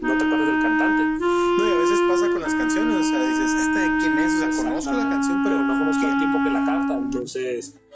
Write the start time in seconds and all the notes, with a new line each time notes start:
0.00 D#4
1.19 F4
2.41 D#4
4.82 C#4